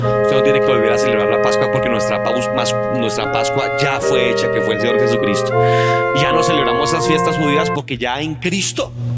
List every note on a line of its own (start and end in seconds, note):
0.00 3.21 G#3
0.00 4.01 G#4
0.00 3.22 C5
0.00 3.23 D#5
3.21 3.97 C#4
3.21 4.73 C#5
3.21 3.99 F5
4.00 4.76 G3
4.00 4.77 A#4
4.00 5.50 D#5
4.77 5.50 G#3
4.77 5.15 G#4
4.77 6.66 C5
5.16 5.53 G4
5.50 6.26 A3
5.50 7.76 F4
5.50 6.25 F5
6.26 7.03 A#3
6.26 7.02 C#5
6.66 7.40 A#4
7.03 7.76 F3
7.03 7.76 C5
7.40 7.76 A4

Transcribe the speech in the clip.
usted no tiene que volver a celebrar la Pascua porque nuestra Pascua ya fue hecha, que fue el Señor Jesucristo. Y ya no celebramos esas fiestas judías porque ya en Cristo